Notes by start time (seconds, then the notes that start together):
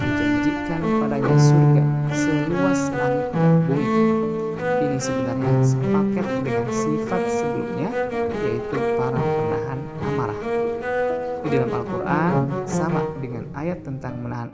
0.00 D4
0.81 A3
1.27 D3
2.09 D4
2.52 C#4
2.92 B3
3.33 E3
3.74 A3
4.58 B3
4.99 C4
5.42 C3
5.81 G3
6.24 C4
6.46 A#3
6.66 A3
7.08 A#3
7.91 B3
8.10 A#3
8.32 G#3
8.76 A#3
9.16 D#3
10.01 G#3
10.41 A#3
10.81 B3
11.47 A#3
11.66 G#3
11.87 F#3
12.07 F3
12.29 C#3
12.49 F#3
12.71 F3
12.89 D#3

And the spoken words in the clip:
dijanjikan padanya surga seluas langit dan bumi. Ini sebenarnya sepaket dengan sifat sebelumnya, yaitu para penahan amarah. Di dalam Al-Quran, sama dengan ayat tentang menahan